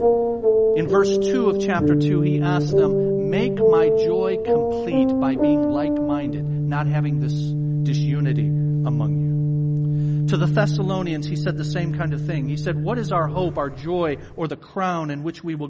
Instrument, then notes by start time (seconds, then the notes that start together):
tuba
0.00 A#3
0.42 A3
0.88 G3
1.78 D3
2.71 G3
3.57 A3
4.46 A#3
4.90 C4
5.38 D4
6.25 D3